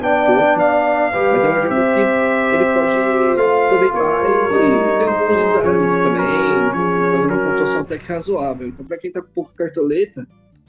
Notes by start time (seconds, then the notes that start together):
0.00 B3 D4 D5 G5
0.59 F5
1.12 G3 G4 B4
1.67 C4 C5 E5
3.35 A3 F4 F5
3.93 A#3 A#4 C#5
4.20 G#3
4.50 G3 D#4
5.05 G#3 G#4 C5
5.32 F#3
5.62 F3 C#4 C#5
6.16 F#3 F#4 A#4
6.72 F3 G#4 C#5
7.28 F#3 F#4 A#4